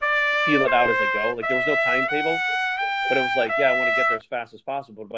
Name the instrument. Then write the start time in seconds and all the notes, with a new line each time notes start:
trumpet
0.01 D5
0.66 C5
1.41 E5
2.08 F#5
2.78 G5
3.48 E5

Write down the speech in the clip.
feel it out as I go. Like there was no timetable, but it was like, yeah, I want to get there as fast as possible, but